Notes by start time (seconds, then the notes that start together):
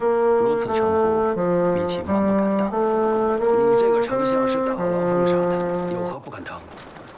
0.00 A#3
0.67 A3
1.35 F3
2.06 G3
2.71 A3
3.39 A#3
4.08 C4
4.77 F3